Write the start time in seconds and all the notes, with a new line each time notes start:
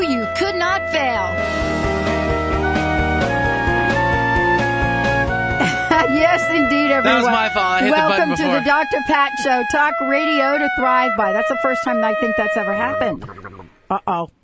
0.00 E5
2.61 F#5
3.28 G#5
3.94 A5
4.59 G#5
5.28 F#5
5.90 E5
7.22 F#5
7.89 G#5
9.89 E5
10.53 F#5
10.84 E5
11.19 D#5
11.52 E5
11.85 D#5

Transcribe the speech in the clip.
you could not fail. yes, indeed, everyone. That was my fault. I hit the Welcome button to the. Dr. Pat Show. Talk radio to thrive by. That's the first time I think that's ever happened. Uh oh.